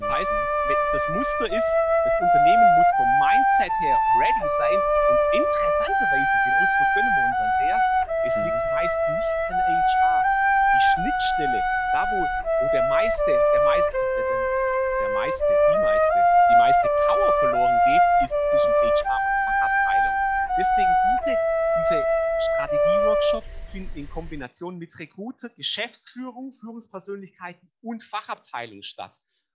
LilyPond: \new Staff \with { instrumentName = "flute" } { \time 4/4 \tempo 4 = 82 d''2 e''4 f''4 | g''4 a''4 d''2 | g''2 fis''4 e''4~ | e''4 fis''4 g''4 fis''4~ |
fis''4 e''4 d''4 c''4~ | c''4 d''8 dis''8 f''4 d''4 | f''4 d''4 g''2 | fis''4 e''2 d''4 | }